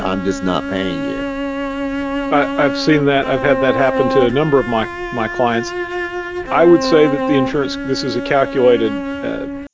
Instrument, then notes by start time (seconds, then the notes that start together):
cello
0.00 C#4
3.22 C4
4.30 F4
6.46 C4
7.53 C#4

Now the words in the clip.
I'm just not paying you. I, have seen that. I've had that happen to a number of my my clients. I would say that the insurance, this is a calculated uh,